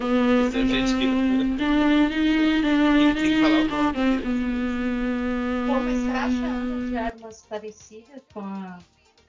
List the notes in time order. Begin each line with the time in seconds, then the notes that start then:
0.00 B3
0.52 C4
1.59 D4
2.10 D#4
2.63 D4
3.15 D#4
3.70 D4
3.93 C4
4.24 B3